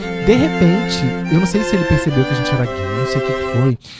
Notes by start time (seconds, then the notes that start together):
0.00 F3 C4 A4 F5
1.24 A#4 G5
1.52 F4 C5 A5
1.80 E4
2.07 B3 D4 D5 G5
2.63 C4 G4 C5 E5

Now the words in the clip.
De repente, eu não sei se ele percebeu que a gente era gay, não sei o que que foi.